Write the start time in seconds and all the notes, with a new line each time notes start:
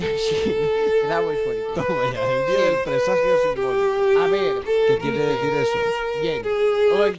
0.01 A4
1.78 B4
2.15 C5
2.86 B4
3.55 G4
4.66 A4
4.99 A#4
6.43 G#4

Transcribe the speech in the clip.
sí, empezamos fuerte. Toma ya, el día Sí. del presagio simbólico. A ver. ¿Qué quiere decir eso? Bien, los